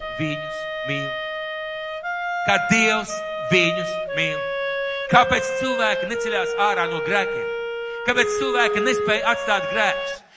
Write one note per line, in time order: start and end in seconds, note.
0.00 2.02 D#5
2.02 3.04 F5
3.07 4.07 D#5
4.07 5.08 C#5
5.08 6.09 C5
6.10 8.14 A#4
8.14 9.15 G#4
9.15 10.16 C#5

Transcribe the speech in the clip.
viņus mīl. Ka Dievs viņus mīl. Kāpēc cilvēki neceļās ārā no grēkiem? Kāpēc cilvēki nespēja atstāt grēkus?